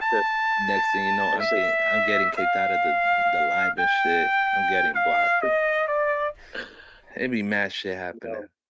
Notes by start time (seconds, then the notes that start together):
0.00 A5
1.39 E5
2.36 F5
3.77 G5
4.94 F5
5.41 D#5
5.87 D5